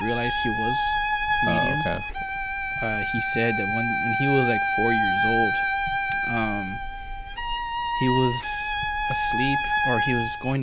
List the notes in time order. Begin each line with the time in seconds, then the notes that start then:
0.00 G#5
2.13 G5
7.36 A#5
8.42 G#5